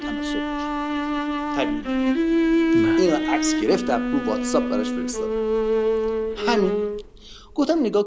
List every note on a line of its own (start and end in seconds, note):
0.00 1.82 D4
1.84 2.15 C4
2.15 3.05 E4
3.05 3.65 D#4
3.66 5.13 B3
5.13 6.34 A3
6.38 6.98 G#3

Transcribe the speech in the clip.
تناسب داشت. طبیعی اینو عکس گرفتم رو واتساپ براش فرستادم. همین گفتم نگاه